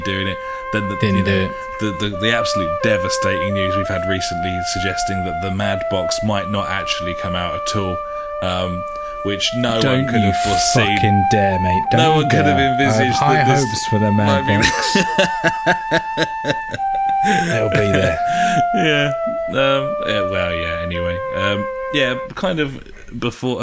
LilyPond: \new Staff \with { instrumentName = "flute" } { \time 4/4 \tempo 4 = 86 c''2. d''4 | c''4 d''8 e''8 f''2 | e''4 d''2.~ | d''4. e''4 f''4 g''8~ |
g''8 a''8 g''8 f''4 g''4 a''8~ | a''1 | g''4 e''4 f''4 e''4 | d''2 c''2 | }